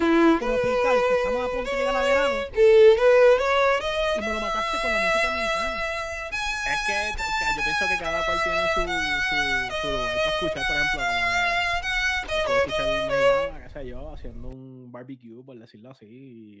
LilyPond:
\new Staff \with { instrumentName = "violin" } { \time 4/4 \tempo 4 = 142 e'4 b'2. | cis''2 a'4 b'4 | cis''4 dis''4 e''2~ | e''2. gis''4~ |
gis''4 a''4 gis''4 e''4~ | e''4 fis''2 dis''4~ | dis''4 fis''4 f''2 | fis''4 dis''8 cis''8 dis''4 cis''4 | }